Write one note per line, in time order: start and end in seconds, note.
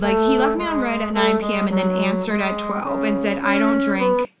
0.02 0.57 A3
0.57 1.13 G#3
1.14 1.40 A3
1.40 1.69 G#3
1.70 2.26 F#3
2.28 2.83 G#3
2.83 3.40 C#3
3.41 3.97 C#4
3.97 4.25 B3